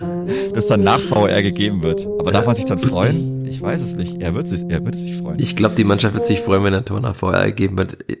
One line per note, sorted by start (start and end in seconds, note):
0.00 0.26 F3
0.26 0.50 G3
0.50 0.76 G#3
0.77 1.03 G3
1.03 1.80 F3
1.81 2.03 G3
2.03 2.29 G#3
2.33 2.57 A#3
2.57 3.09 C4
3.09 3.60 C3
3.60 6.15 F3
6.15 6.66 A#3